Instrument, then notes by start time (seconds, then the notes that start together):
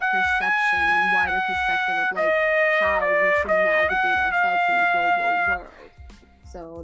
trumpet
0.00 F#5
0.41 G#5
1.27 F#5
2.15 D#5
3.00 D5
3.47 D#5
3.89 F#5
4.31 F5